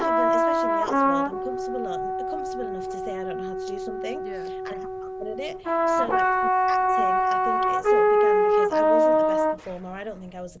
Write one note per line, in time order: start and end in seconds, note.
0.00 0.87 E4
0.89 1.31 C#4
1.31 5.65 F#4
5.65 6.08 E4
6.10 7.84 F#4
7.84 8.70 G#4
8.70 9.57 D#4